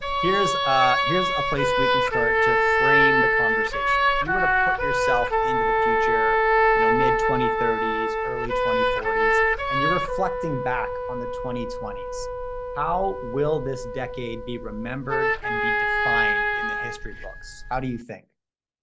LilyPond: \new Staff \with { instrumentName = "oboe" } { \time 4/4 \tempo 4 = 113 cis''2. b'4 | a'2. cis''4 | fis'4 b'4 a'2~ | a'1 |
b'4 a'4 cis''4 b'4~ | b'1~ | b'1~ | b'8 a'8 gis'2. | }